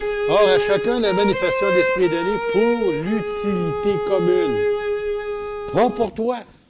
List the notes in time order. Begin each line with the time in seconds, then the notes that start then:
0.00 G#4
1.04 A#4
1.32 C5
2.02 A#4
3.05 G#4